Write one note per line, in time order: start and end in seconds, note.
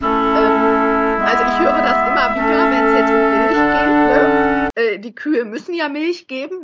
0.00 1.17 A3
0.00 1.18 C#4
0.00 2.36 E4
0.00 1.19 A4
1.17 2.35 G#3
1.17 2.35 B3
1.17 3.53 E5
2.35 3.53 A3
2.35 3.50 C#4
2.35 4.70 A4
3.50 4.70 D3
3.50 4.09 D4
3.50 4.70 F#5
4.12 4.70 C#4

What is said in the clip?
Ähm, also ich höre das immer wieder, wenn es jetzt um Milch geht. Ne? Äh, die Kühe müssen ja Milch geben.